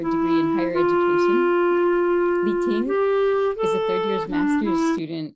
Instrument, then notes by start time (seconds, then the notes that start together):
clarinet
0.00 E4
0.71 F4
2.85 G4
3.55 A4
4.28 D4
4.62 E4